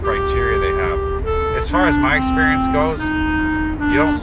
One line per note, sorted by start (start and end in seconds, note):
0.02 1.23 G4
1.23 1.65 A4
1.70 2.10 D4
2.10 2.94 C4
2.96 3.77 D#4
3.77 4.19 D4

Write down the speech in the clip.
criteria they have. As far as my experience goes, you don't